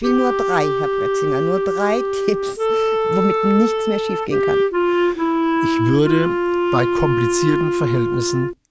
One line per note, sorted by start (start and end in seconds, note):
0.02 2.56 G4
2.56 4.28 A4
4.29 4.71 G4
4.71 5.14 F4
5.15 6.01 E4
6.02 8.53 F4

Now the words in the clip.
will nur drei, Herr Bretzinger, nur drei Tipps, womit nichts mehr schiefgehen kann. Ich würde bei komplizierten Verhältnissen